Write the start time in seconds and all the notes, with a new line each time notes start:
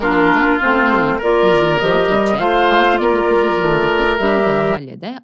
0.00 A#3 D4 F4 A#4
0.60 A3 C4 C5
1.18 A#3 F4 A#4 D5
1.79 F3 G4 D#5
2.08 G3
2.38 A3 F4 C5 F5
2.97 A#3 A#4 D5
3.62 A3
4.18 G3 G4 E5